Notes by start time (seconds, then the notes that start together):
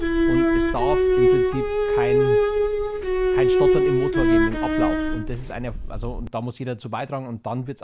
0.00 E4
0.78 F#4
1.52 G#4
3.02 F#4
4.13 E4
4.52 D#4